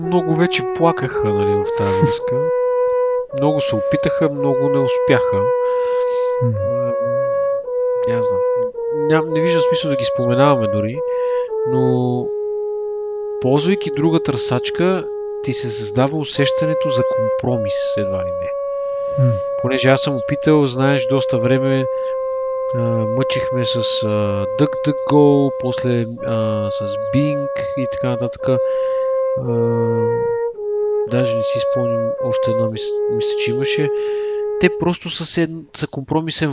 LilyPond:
\new Staff \with { instrumentName = "horn" } { \time 4/4 \tempo 4 = 55 fis'4 gis'8 ais'8 b'4 cis''4 | b'2 cis''4 b'4 | ais'8 b'8 cis''4 b'8 a'8 gis'4~ | gis'2. c''4 |
cis''2. c''4~ | c''1 | cis''2 c''4 ais'4 | gis'8 cis''4 c''8 gis'2 | }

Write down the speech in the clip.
много вече плакаха нали, в тази връзка. Много се опитаха, много не успяха. Mm. Не знам. Ням, не виждам смисъл да ги споменаваме дори, но ползвайки друга търсачка, ти се създава усещането за компромис, едва ли не. Mm. Понеже аз съм опитал, знаеш, доста време а, мъчихме с а, DuckDuckGo, после а, с Bing и така нататък. А, даже не си спомням още едно, мисля, мисля че имаше. Те просто са, се, са компромисен